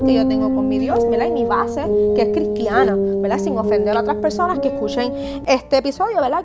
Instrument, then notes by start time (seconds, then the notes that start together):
tuba
0.00 C4
0.91 A#3
1.83 G#3
2.72 G3
3.62 G#3
4.52 C#4